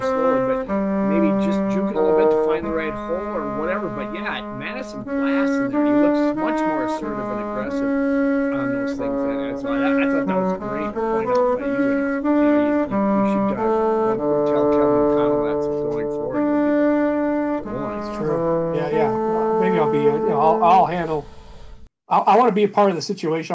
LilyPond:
\new Staff \with { instrumentName = "bassoon" } { \time 4/4 \tempo 4 = 92 c'4 g2 dis4 | gis2.~ gis8. cis'16~ | cis'8. d'4 dis'4 gis4 cis'16~ | cis'4.~ cis'16 cis4 cis'4 fis16~ |
fis16 gis8 a8 b8 cis'4 d'4 g16~ | g8. a4 d2~ d16~ | d4 d'2 gis4 | e4 a2. | }